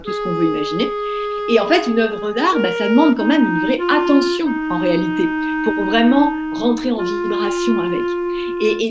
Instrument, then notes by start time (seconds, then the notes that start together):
clarinet
0.04 G#4
2.52 A#4
3.15 D#4
3.76 F4
4.42 D#4
6.95 F4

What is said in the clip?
tout ce qu'on veut imaginer. Et en fait, une œuvre d'art, bah, ça demande quand même une vraie attention en réalité pour vraiment rentrer en vibration avec. Et,